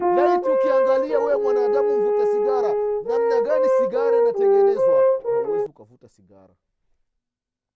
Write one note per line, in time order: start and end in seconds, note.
0.00 0.42 F4
0.42 1.08 C5
1.09 1.31 A#4
1.31 3.05 G#4
3.05 3.48 A#4
3.48 3.91 C5
3.92 4.34 A#4
4.34 4.75 G4
4.75 5.19 C5
5.24 5.44 A#4
5.44 5.66 G#4